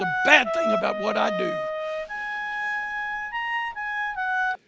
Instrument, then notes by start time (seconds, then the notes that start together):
clarinet
0.00 F#5
0.43 E5
0.82 D#5
2.07 G#5
3.31 A#5
3.74 G#5
4.15 F#5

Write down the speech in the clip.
a bad thing about what I do.